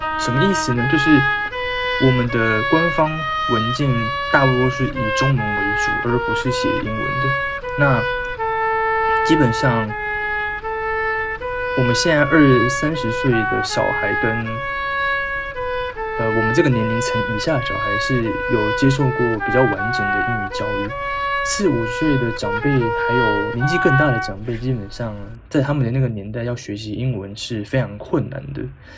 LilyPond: \new Staff \with { instrumentName = "oboe" } { \time 4/4 \tempo 4 = 79 dis'4 gis'4 b'4 cis''4 | dis''4 cis''4. c''8 gis'4 | ais'8 b'8 cis''4 b'4 a'4~ | a'4 gis'4 a'4 b'4 |
cis''4 b'8 fis'8 gis'4 cis''4~ | cis''8 b'8 a'4 b'4 cis''4 | b'4 a'8 g'8 fis'4 b'8 cis''8~ | cis''8 b'4 ais'16 gis'16 ais'4 fis'4 | }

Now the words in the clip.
什么意思呢？就是我们的官方文件大多是以中文为主，而不是写英文的。那基本上，我们现在二三十岁的小孩跟呃，我们这个年龄层以下的小孩是有接受过比较完整的英语教育，四五岁的长辈还有年纪更大的长辈，基本上在他们的那个年代要学习英文是非常困难的。